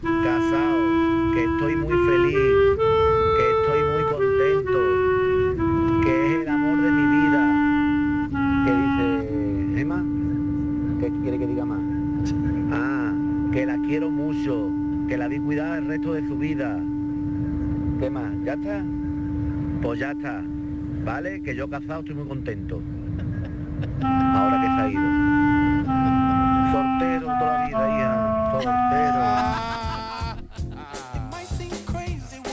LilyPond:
\new Staff \with { instrumentName = "clarinet" } { \time 4/4 \tempo 4 = 65 e'2 f'8 g'8 a'4~ | a'8 g'8 fis'4 e'4 d'4~ | d'4 cis'4 d'2~ | d'1~ |
d'1~ | d'1~ | d'2 c'4 d'4 | c'4. b8 a4 b4 | }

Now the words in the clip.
casado, que estoy muy feliz, que estoy muy contento, que es el amor de mi vida. ¿Qué dice Gemma? ¿Qué quiere que diga más? Ah, que la quiero mucho, que la vi cuidar el resto de su vida. ¿Qué más? ¿Ya está? Pues ya está. ¿Vale? Que yo casado estoy muy contento. Ahora que se ha ido. Sortero de toda la vida, hija. Sortero.